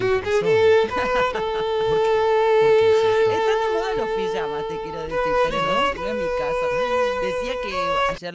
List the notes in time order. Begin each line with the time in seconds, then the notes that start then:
0.00 F#4
0.24 G#4
0.44 A4
0.89 B4
1.33 A4
5.10 B4
5.50 C#5
5.96 B4
7.70 C#5